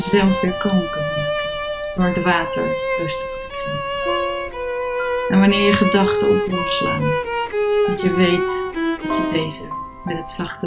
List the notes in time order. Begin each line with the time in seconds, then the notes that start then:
0.00 A#4
0.25 C5
0.48 D5
2.00 C5
3.49 C#5
4.52 B4
5.48 C#5
6.00 G#4
6.51 C#5
7.00 B4
7.24 A#4
7.51 G#4
7.98 F#4
8.74 E4
9.00 D#4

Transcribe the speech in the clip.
zelf weer kalm kunt maken door het water rustig te krijgen. En wanneer je gedachten op hol slaan, dat je weet dat je deze met het zachte